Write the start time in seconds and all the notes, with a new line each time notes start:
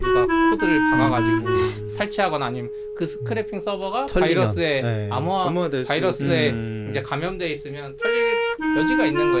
0.01 F#4
0.27 E4
0.56 D#4
1.13 E4
1.42 F#4
1.69 G#4
7.99 A#4
8.58 D#4
9.12 F4